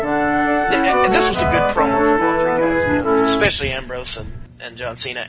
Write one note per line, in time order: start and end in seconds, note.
0.00 0.44 D3
0.00 0.66 D4
0.00 0.86 A4
0.00 1.33 F#5
0.44 0.66 D4
0.69 0.90 C#4
0.69 0.88 E4
0.87 1.08 B3
0.87 1.30 F#4
0.87 1.08 D5
1.08 1.30 A3
1.08 1.32 C#5
1.31 1.75 G#3
1.31 1.74 B3
1.31 1.75 B4
1.31 1.52 E5
1.52 1.73 D5
1.75 2.18 A3
1.75 1.96 C#4
1.75 2.60 A4
1.75 2.18 C#5
1.96 2.17 D4
2.17 3.03 E3
2.17 2.39 E4
2.17 3.02 B4
2.41 2.58 B3
2.58 2.80 E4
2.58 3.02 G#4
2.84 3.02 D4
3.02 3.46 A2
3.02 3.45 C#4
3.02 3.46 E4
3.02 3.45 A4